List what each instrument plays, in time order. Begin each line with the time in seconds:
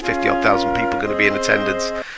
0.00 bassoon C#4, clarinet F4, oboe G#4, flute F5
0.50 oboe A#4
1.02 bassoon C4, clarinet G#4, oboe C5, flute D#5